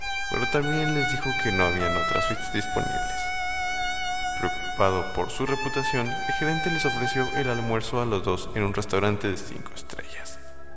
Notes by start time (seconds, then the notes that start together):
0.00 G5
0.62 F#5
1.21 G5
1.79 E5
2.35 F#5
5.45 A5
6.05 G5